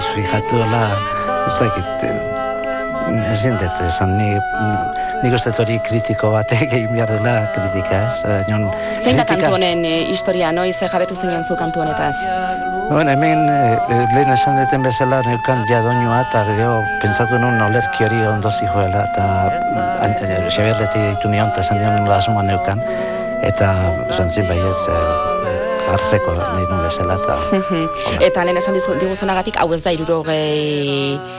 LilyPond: \new Staff \with { instrumentName = "flute" } { \time 4/4 \tempo 4 = 66 a'4 d''4 e''2 | fis''2 e''2~ | e''1~ | e''16 fis''2 f''4 g''8.~ |
g''16 a''2 g''4.~ g''16~ | g''16 f''2 e''4 f''8.~ | f''4 e''2 d''4 | c''4 d''2 c''4 | }